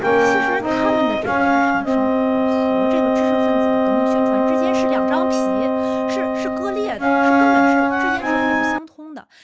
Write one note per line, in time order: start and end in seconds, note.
0.00 0.63 A#3
0.00 0.58 C#4
0.00 0.61 A#4
0.00 0.62 G5
0.58 1.24 C4
0.58 1.19 D#4
0.58 8.78 G#4
0.65 1.24 D#5
1.24 1.82 C#4
1.24 1.86 C#4
1.24 1.84 F5
1.82 6.99 G#3
1.82 6.97 C4
1.82 6.99 D#5
6.97 8.18 C#4
6.97 8.20 C#4
6.97 7.90 F5
7.90 8.20 F#5
8.20 8.78 C4
8.20 8.78 D#4
8.20 8.78 G#5